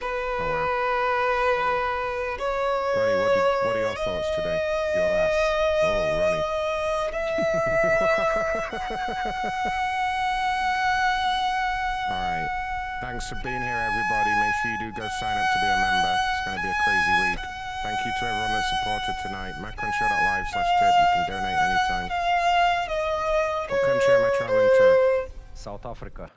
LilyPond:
\new Staff \with { instrumentName = "violin" } { \time 4/4 \tempo 4 = 76 b'2. cis''4~ | cis''4 dis''2.~ | dis''4 e''2 fis''4~ | fis''1~ |
fis''4 gis''2 fis''4~ | fis''4 gis''4 fis''2~ | fis''4 gis''4 f''4 fis''4 | f''4 dis''4 cis''4 c''4 | }